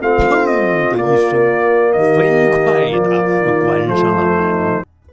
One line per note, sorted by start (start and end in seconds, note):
0.00 0.97 A3
0.00 0.98 C4
0.00 1.94 F4
0.00 0.46 F5
0.46 0.94 D#5
0.97 1.94 A#3
0.97 3.86 A#3
0.97 1.92 D5
1.92 2.91 D#3
1.92 2.90 G4
1.92 2.89 D#5
2.90 3.40 F3
2.90 4.35 F4
2.90 3.88 D5
3.40 3.86 D#3
3.86 4.83 F3
3.86 4.83 A3
3.86 4.84 C5
4.35 4.84 D#4